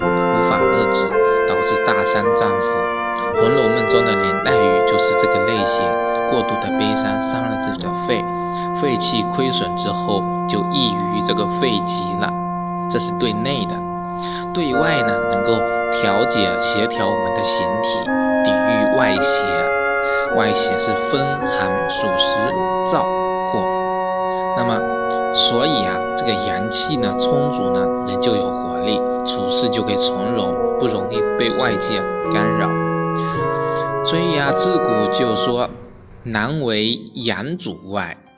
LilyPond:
<<
  \new Staff \with { instrumentName = "trumpet" } { \time 4/4 \tempo 4 = 54 f''4 c''4 d''4 e''4 | f''4 g''2 a''4~ | a''1~ | a''4~ a''16 f''2 ais''8.~ |
ais''16 gis''4 f''4 fis''4 gis''8.~ | gis''16 ais''2 fis''4.~ fis''16~ | fis''16 dis''2.~ dis''8.~ | dis''4 cis''2 dis''4 | }
  \new Staff \with { instrumentName = "horn" } { \time 4/4 a'8 ais'8 c''4 ais'2 | c''4 d''4 c''2~ | c''1~ | c''4~ c''16 d''2 cis''8.~ |
cis''16 dis''4 cis''2 b'8 cis''16~ | cis''1~ | cis''16 b'2.~ b'8.~ | b'2 ais'8 gis'8 ais'4 | }
  \new Staff \with { instrumentName = "trombone" } { \time 4/4 c'4 f'2 g'4 | f'2 e'4 f'4~ | f'1~ | f'1~ |
f'16 dis'4 gis'4 fis'4. f'16~ | f'16 fis'2.~ fis'8.~ | fis'1 | gis'2 e'4 fis'4 | }
  \new Staff \with { instrumentName = "tuba" } { \time 4/4 f8 g8 a4 ais4 a8 g8 | a4 ais4 c'4 f4~ | f1~ | f4~ f16 ais2~ ais8.~ |
ais16 c'4 cis'4 ais4 cis'8.~ | cis'16 fis2 ais4.~ ais16~ | ais16 b2.~ b16 ais8 | gis8 fis8 e4 cis4 fis4 | }
>>